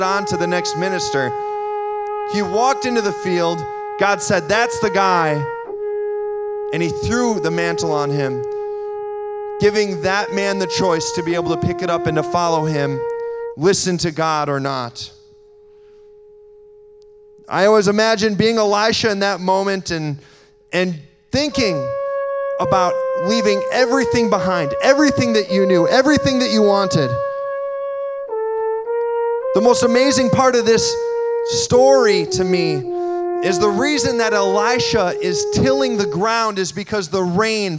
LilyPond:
\new Staff \with { instrumentName = "horn" } { \time 4/4 \tempo 4 = 53 gis'1 | ais'4 gis'2.~ | gis'4 ais'4 f'4 ais'4 | gis'1~ |
gis'2. cis''4 | c''4 ais'8 cis''4 c''8 cis''4~ | cis''4 a'8 ais'8 c''4 ais'4 | gis'8 fis'8 f'4 ais'4 gis'4 | }